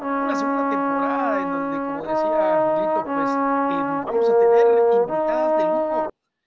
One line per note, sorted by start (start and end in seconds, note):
0.00 2.03 C#4
2.04 3.05 D#4
3.05 4.07 C#4
4.08 5.08 A#3
5.08 6.09 D#4